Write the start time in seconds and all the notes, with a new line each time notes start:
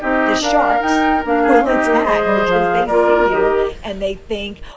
0.00 C4 D#4 G4 D#5
0.39 D4 A#4 F5
0.79 D#4 G5
1.25 A#3 D4 F5
1.42 G#4
1.62 C4 D#4 G4 D#5
1.84 A#3
2.05 G#3 G#4 C5
2.25 G3
2.45 F3 F5
2.86 A#3 F4 A#4 D5
3.29 D#3 G4 D#5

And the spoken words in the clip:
the sharks will attack because they see you and they think,